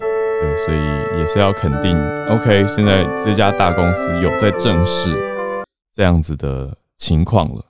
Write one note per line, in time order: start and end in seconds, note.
0.00 1.69 A3
0.00 2.82 A4
0.00 1.70 C#5
0.00 1.70 E5
1.70 2.22 D3
1.70 2.84 D5
1.70 2.81 F#5
2.22 2.79 D4
2.81 3.40 C4
2.81 3.38 F#4
2.81 3.40 A4
2.81 3.37 D5
3.41 3.97 B3
3.41 4.25 G4
3.41 4.24 D5
3.41 3.68 G5
3.68 3.97 F5
3.97 4.54 C4
3.97 4.52 E5
4.24 4.38 A4
4.24 5.08 C5
4.38 4.51 A#4
4.51 5.08 F3
4.51 5.08 A4
4.51 5.64 D5
5.08 5.64 G3
5.08 5.36 G4
5.08 5.64 B4
5.36 5.64 F4